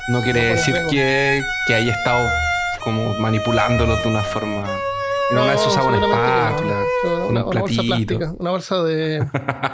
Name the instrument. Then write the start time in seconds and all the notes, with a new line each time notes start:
violin
0.00 F#5
0.95 G#5
1.39 F#5
1.85 F5
2.79 D#5
4.65 C#5
5.54 A#4
6.49 B4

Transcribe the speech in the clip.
no quiere No decir que, que haya estado como manipulándolos de una forma. En una No, vez usaba una no. espátula, Yo, una, con un una bolsa plástica, una bolsa de...